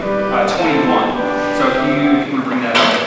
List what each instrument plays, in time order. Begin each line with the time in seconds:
0.00 bassoon G3, clarinet G4, oboe B4, flute D5
0.56 bassoon A3, clarinet E4, oboe A4, flute C5
1.13 bassoon B3, clarinet D4, oboe G4, flute D5
1.70 clarinet C4, bassoon C4, flute E5
1.99 clarinet B3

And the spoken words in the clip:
uh, 21. So if you, if you want to bring that up.